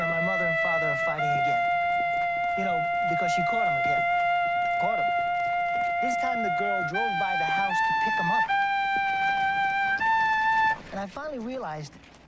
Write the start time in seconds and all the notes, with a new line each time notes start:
0.00 E5
1.17 F5
6.93 G5
7.69 A5
8.48 G5
9.99 A5